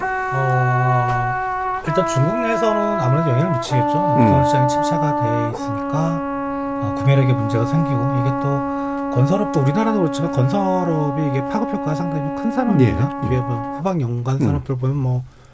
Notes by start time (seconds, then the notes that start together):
0.00 F#4
1.85 E4
3.68 D4
5.57 C#4